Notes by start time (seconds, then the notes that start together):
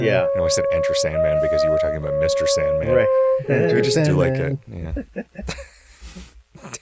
0.00 C#5
1.11 D#5
2.00 C#5
2.85 C5
3.44 G#4